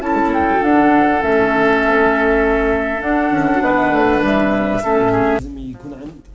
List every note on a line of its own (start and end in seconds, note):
0.00 0.60 C#4
0.00 0.59 E4
0.00 3.63 A4
0.00 0.30 A5
0.33 0.62 G5
0.59 1.19 D4
0.59 1.22 D4
0.59 1.22 F#5
1.20 3.01 A3
1.20 3.00 C#4
1.20 3.01 E5
3.00 4.80 D4
3.00 3.30 D4
3.00 4.21 F#5
3.30 3.60 C#4
3.61 3.91 B3
3.61 4.83 B4
3.91 4.21 A3
4.22 4.82 G3
4.22 5.39 E5
4.83 5.39 A3
4.83 5.39 C#4
4.83 5.11 A4
5.11 5.39 G#4